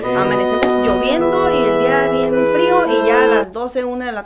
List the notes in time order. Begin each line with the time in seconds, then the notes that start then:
0.00 B3 F#4 D#5
0.61 B2
1.17 E3 G#4 E5
2.30 E4 B4
2.85 A3 A4 C5